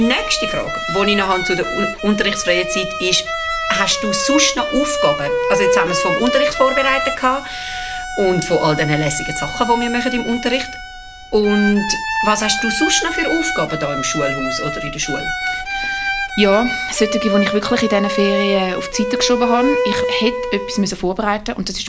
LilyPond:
\new Staff \with { instrumentName = "violin" } { \time 4/4 \tempo 4 = 92 dis''4 e''4 fis''8 e''8 dis''4~ | dis''4 e''4 cis''4 d''4 | b'4 cis''8 d''8 e''4 fis''4~ | fis''1~ |
fis''4. g''8 a''4 g''4 | fis''4 e''2 fis''4 | g''4 fis''4 d''4 cis''4~ | cis''4 b'2. | }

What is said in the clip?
nächste Frage, die ich noch habe zu der Un unterrichtsfreien Zeit ist, hast du sonst noch Aufgaben? Also jetzt haben wir es vom Unterricht vorbereitet gehabt und von all diesen lässigen Sachen, die wir machen im Unterricht. Und was hast du sonst noch für Aufgaben da im Schulhaus oder in der Schule? Ja, solche, die ich wirklich in diesen Ferien auf die Seite geschoben habe. Ich hätte etwas müssen vorbereiten und das ist